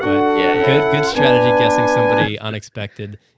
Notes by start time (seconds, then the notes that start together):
0.00 D4 F#4 A4 F#5
0.57 C#4 E4
1.12 B3 D4 B4 G#5